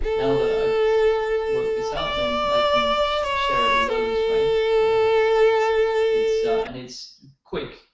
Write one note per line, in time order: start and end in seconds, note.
0.03 1.96 A4
1.96 3.23 D5
3.23 3.89 C#5
3.89 6.66 A4